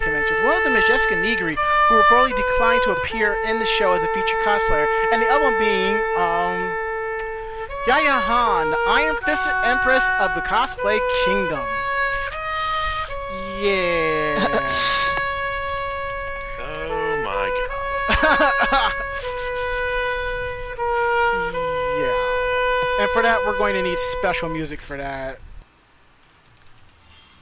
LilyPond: \new Staff \with { instrumentName = "oboe" } { \time 4/4 \tempo 4 = 78 a'2 d''4 b'4 | a'1~ | a'2 cis''4 ais'4 | fis'2 b'4 cis''4 |
dis''4 cis''2.~ | cis''2 a'8 b'8 cis''4~ | cis''4 b'2 ais'4 | b'1 | }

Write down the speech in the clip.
conventions. One of them is Jessica Nigri, who reportedly declined to appear in the show as a featured cosplayer, and the other one being um, Yaya Han, the Iron Fisted Empress of the Cosplay Kingdom. Yeah. Oh my god. Yeah. And for that, we're going to need special music for that.